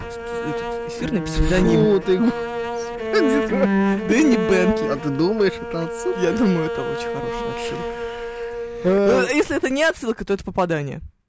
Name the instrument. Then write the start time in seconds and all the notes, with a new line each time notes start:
cello
0.00 A#3
1.02 D#3
2.02 A#3
2.99 A3
3.51 G3
3.98 A3
4.97 A#3